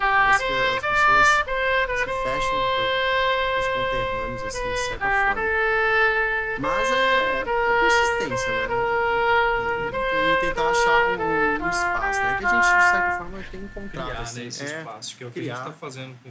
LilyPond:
\new Staff \with { instrumentName = "oboe" } { \time 4/4 \tempo 4 = 145 g'4 c''4 d''4. c''8~ | c''8 b'8 c''2.~ | c''2. b'4 | g'4 a'2. |
c''2 ais'2 | c''4 ais'2. | c''4. ais'4. a'4 | f'4 g'4 f'2 | }